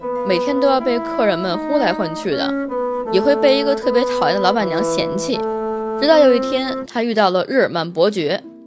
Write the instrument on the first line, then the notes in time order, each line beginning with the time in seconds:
bassoon
0.00 B3
0.79 E4
1.49 D#4
2.30 C#4
2.68 B3
3.04 A3
3.80 B3
4.58 E3
5.31 A3
6.09 C4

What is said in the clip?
每天都要被客人们呼来唤去的，也会被一个特别讨厌的老板娘嫌弃。直到有一天，他遇到了日耳曼伯爵，